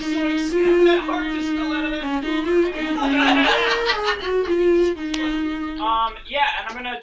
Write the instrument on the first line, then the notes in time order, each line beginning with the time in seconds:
viola
0.00 D#4
0.51 F4
1.00 D#4
2.01 C#4
2.22 D#4
2.45 F4
2.75 D#4
2.98 C#4
3.47 A#4
3.93 G#4
4.21 F#4
4.47 F4
4.95 D#4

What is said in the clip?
Zoink Scoob, that heart just fell out of that cooler, man. Um, yeah, and I'm gonna